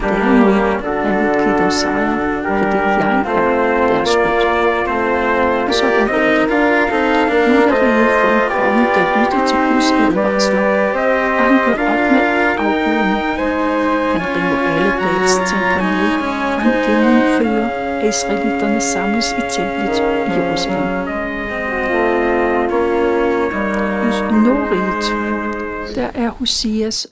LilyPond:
<<
  \new Staff \with { instrumentName = "trumpet" } { \time 4/4 \tempo 4 = 74 g'4 a'2 ais'4 | c''4 d''4 c''4 d''8 dis''8 | f''4. dis''4 d''4 c''8~ | c''8 d''4 dis''4 f''4 g''8~ |
g''8 gis''2 ais''4 gis''8~ | gis''4 fis''8 f''2~ f''8~ | f''2 dis''2 | cis''2 c''2 | }
  \new Staff \with { instrumentName = "flute" } { \time 4/4 d'8 cis'8 fis'2 g'4 | f'2.~ f'8 ais'8~ | ais'8 a'8 ais'8 c''4 g'4.~ | g'8 b'4 c''4 ais'4.~ |
ais'8 c''4 cis''2~ cis''8~ | cis''8 c''4 gis'2~ gis'8~ | gis'2~ gis'8. fis'16 f'4~ | f'4 dis'2. | }
  \new Staff \with { instrumentName = "cello" } { \time 4/4 ais4 d'2. | c'4 ais4 c'4 g'8 dis'8 | f'8 dis'8 d'8 f'2 dis'8~ | dis'8 g'2 f'4 dis'8~ |
dis'4. f'4 fis'8 f'8 dis'8 | cis'8 dis'4 cis'2~ cis'8~ | cis'2~ cis'8 c'4. | cis'4 ais4 gis2 | }
  \new Staff \with { instrumentName = "bassoon" } { \time 4/4 g4 d2 g4 | a4 ais4 a4 ais8 c'8 | d'8 c'8 ais8 a4 b4 c'8~ | c'8 g4 c'4 d'4 dis'8~ |
dis'8 gis4 cis'4 fis4 gis8~ | gis4. cis2~ cis8~ | cis8 dis8 f8 fis8 gis4 a4 | ais4 g4 gis2 | }
>>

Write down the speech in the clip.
derimod, at han vil give dem sejr, fordi jeg er deres Gud. Og sådan går det. Judariet får en konge, der lytter til Guds advarsler, og han gør op med afguderne. Han river alle Baals templer ned, og han genindfører, at israelitterne samles i templet i Jerusalem hos i Nordriget. Der er Hosias